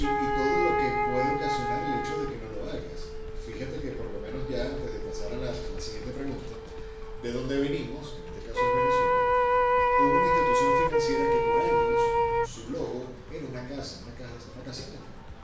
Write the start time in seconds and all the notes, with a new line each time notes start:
0.02 G#4
2.33 A4
8.55 B4
10.91 A#4